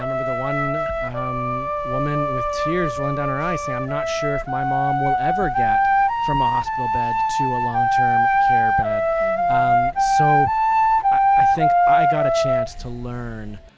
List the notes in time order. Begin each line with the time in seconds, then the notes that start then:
0.00 E5
1.13 D5
3.88 E5
4.45 F#5
5.53 G5
6.08 A#5
6.64 A5
7.73 G5
8.83 E5
9.36 F5
9.95 G5
10.46 A5
11.02 G5
11.58 F5
12.13 E5